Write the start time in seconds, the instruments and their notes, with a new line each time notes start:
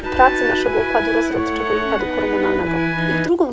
0.00 cello D#4, viola F#4, trumpet B4, oboe A5
0.65 cello E4, oboe G#5
0.99 viola E4
1.30 cello A3, trumpet C#5, oboe F#5
1.67 viola D#4
1.83 viola C#4
1.99 cello B3, viola D#4, trumpet B4
2.64 cello E3, viola E4, oboe G#5
2.96 viola D#4